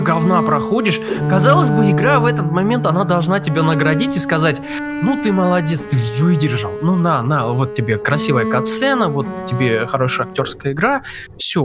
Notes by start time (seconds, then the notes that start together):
0.00 A3
1.16 D3
3.47 C#4
4.63 D4
5.78 G#3
8.10 A3
9.24 F#3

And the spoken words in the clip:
говна проходишь. Казалось бы, игра в этот момент, она должна тебя наградить и сказать, ну ты молодец, ты выдержал, ну на, на, вот тебе красивая катсцена, вот тебе хорошая актерская игра, все,